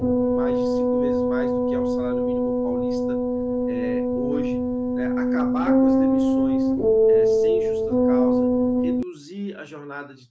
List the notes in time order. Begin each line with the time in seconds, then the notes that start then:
0.00 B3
5.64 C4
6.81 A3
7.89 B3